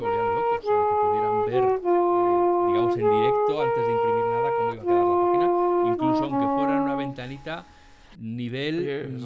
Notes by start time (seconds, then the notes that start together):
0.00 A#4
0.63 G#4
1.49 F#4
1.79 F4
2.97 G#4
3.55 A#4
4.81 F4
5.96 D#4
6.26 C#4